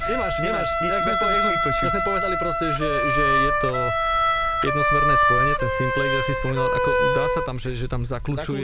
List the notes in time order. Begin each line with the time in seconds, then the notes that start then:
0.00 E5
2.79 D5
3.72 E5
4.65 D5
5.58 C5
6.54 B4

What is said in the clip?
Nemáš, nemáš. nič, Jak bez sme, vypočuť. jak sme povedali proste, že, že je to jednosmerné spojenie, ten simplex, ak si spomínal, ako dá sa tam, že, že tam Zakľúčuje,